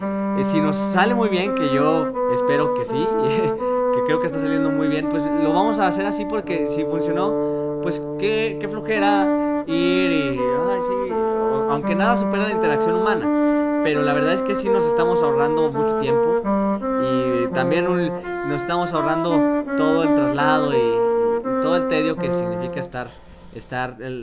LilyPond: \new Staff \with { instrumentName = "bassoon" } { \time 4/4 \tempo 4 = 84 g2 c'4 b4 | a4 b4 cis'4 d'4~ | d'4 d2.~ | d8 d'4 cis'4 b4 a8~ |
a8 g4 a4 d'4 c'8~ | c'8 ais4. a8 ais8 g8 c'8~ | c'8 f4 f'4 e'8 d'8 cis'8 | d'8 c'8 ais4 c'4 f4 | }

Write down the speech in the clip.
eh, si nos sale muy bien, que yo espero que sí, que creo que está saliendo muy bien, pues lo vamos a hacer así porque si funcionó, pues qué, qué flojera ir y, ay, sí, aunque nada supera la interacción humana. Pero la verdad es que sí nos estamos ahorrando mucho tiempo. Y también nos estamos ahorrando todo el traslado y, todo el tedio que significa estar, estar